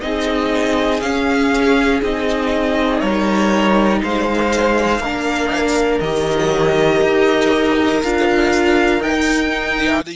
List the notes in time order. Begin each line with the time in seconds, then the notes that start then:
0.00 C4 D#4 G#4 D#5
1.00 C#4 F5
2.02 C4 D#4 D#5
2.99 G3 A#4 C#5
4.02 G#3 C5 F5
4.99 A#3 D4 A#4
6.00 D#3 G4 D#5
7.02 D#4
8.03 D4 F4 F5
9.00 D#4 G5